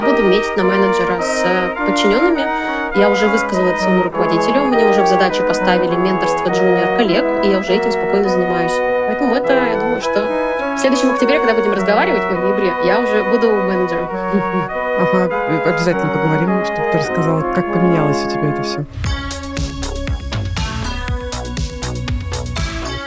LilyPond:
<<
  \new Staff \with { instrumentName = "trumpet" } { \time 4/4 \tempo 4 = 102 dis''4 d''4 dis''4 f''4 | fis''4 f''4 dis''4 cis''4 | dis''8 cis''8 b'4 cis''4 dis''4 | e''2 dis''2 |
e''8 fis''8 gis''2 fis''4 | e''4 dis''2. | cis''4 dis''4 f''4 fis''4 | dis''4. cis''2~ cis''8 | }
  \new Staff \with { instrumentName = "flute" } { \time 4/4 ais'1~ | ais'4 b'4. ais'8 gis'4 | g'4 dis'4 gis'4 fis'4 | e'4 fis'2. |
gis'8 a'8 b'4 cis''2 | ais'4 b'2. | ais'4 b'2 ais'4 | gis'4 fis'8 f'2~ f'8 | }
  \new Staff \with { instrumentName = "trombone" } { \time 4/4 g'4 f'4 dis'4 f'4 | dis'8 cis'8 b8 cis'8 dis'4 gis4 | ais4 b2 ais4 | b4 fis4 b2~ |
b4 e'2 fis'4~ | fis'1~ | fis'2 gis'4 cis'4~ | cis'8 ais8 c'4 gis2 | }
  \new Staff \with { instrumentName = "bassoon" } { \time 4/4 dis4 ais4 c'4 d'4 | dis'4 gis4. fis8 e4 | dis4 gis8 fis8 e4 fis4 | gis4 ais4 b4 b,4 |
e4 e'8 dis'8 cis'8 b8 ais4 | fis4 b2. | fis4 b4 gis4 fis4 | gis4 gis,4 cis2 | }
>>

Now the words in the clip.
буду метить на менеджера с подчиненными. Я уже высказала это своему руководителю. Мне уже в задачи поставили менторство джуниор коллег, и я уже этим спокойно занимаюсь. Поэтому это, я думаю, что в следующем октябре, когда будем разговаривать, ой, ноябре, я уже буду менеджером. Ага, обязательно поговорим, чтобы ты рассказала, как поменялось у тебя это все.